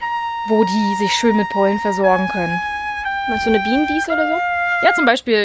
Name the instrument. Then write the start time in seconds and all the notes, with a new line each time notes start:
trumpet
0.00 A#5
2.03 G#5
3.05 G5
4.08 F5